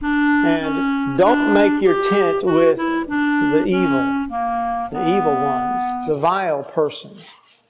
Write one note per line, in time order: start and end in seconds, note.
0.01 0.59 D4
0.59 1.20 C#4
1.22 1.83 D4
1.83 2.44 G4
2.44 2.74 F#4
2.75 3.05 E4
3.07 3.68 D4
3.68 4.29 C#4
4.29 4.90 A#3
4.91 6.12 B3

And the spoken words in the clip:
And don't make your tent with the evil, the evil ones, the vile person.